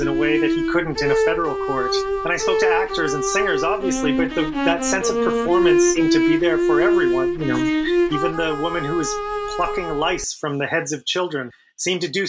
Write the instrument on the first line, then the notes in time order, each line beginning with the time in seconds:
viola
0.00 E4
0.95 A4
1.45 G4
2.39 A4
2.88 G4
3.80 C4
4.31 D#4
4.52 C#4
4.76 C4
5.00 A#3
5.48 F4
5.96 E4
6.40 F4
7.41 D#4
7.86 F4
8.11 G4
8.33 G#4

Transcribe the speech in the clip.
in a way that he couldn't in a federal court. And I spoke to actors and singers, obviously, but the, that sense of performance seemed to be there for everyone. You know, even the woman who was plucking lice from the heads of children seemed to do